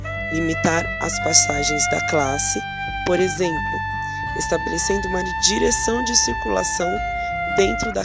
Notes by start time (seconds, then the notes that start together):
0.04 E5
1.12 F5
2.25 G5
3.42 A5
6.79 F5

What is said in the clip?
Limitar as passagens da classe, por exemplo, estabelecendo uma direção de circulação dentro da